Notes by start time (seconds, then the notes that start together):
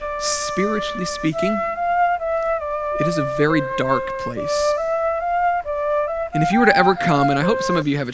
0.00 D5
1.32 E5
1.75 F5
2.18 E5
2.59 D5
3.47 C5
4.35 D5
4.77 E5
5.20 F5
5.64 D5
6.07 E5
6.31 F5
6.51 G5
6.95 F5
7.40 C5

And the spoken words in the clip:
spiritually speaking, it is a very dark place. And if you were to ever come, and I hope some of you have a